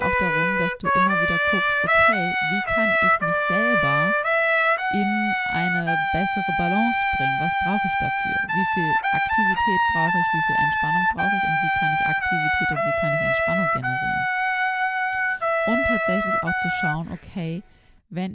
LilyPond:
\new Staff \with { instrumentName = "trumpet" } { \time 4/4 \tempo 4 = 113 b'4. cis''8 d''4. e''8 | fis''4 e''4 d''2 | e''4 fis''2 g''4~ | g''1 |
a''4 g''8 a''8 ais''4 a''4~ | a''4 g''2 fis''4 | e''2 fis''2~ | fis''4 e''2 fis''4 | }